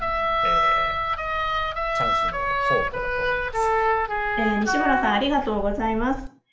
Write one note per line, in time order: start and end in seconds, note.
0.00 1.17 E5
1.17 1.75 D#5
1.75 2.32 E5
2.32 2.90 C#5
2.92 3.51 B4
3.53 4.08 A4
4.08 4.65 G#4
4.65 5.23 F#4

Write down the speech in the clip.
えーチャンスの宝庫だと思います。えー西村さん、ありがとうございます。